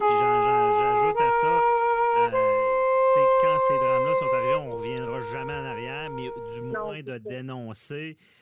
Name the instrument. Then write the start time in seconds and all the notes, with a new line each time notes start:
saxophone
0.00 G#4
1.14 A#4
2.31 C5
4.62 A#4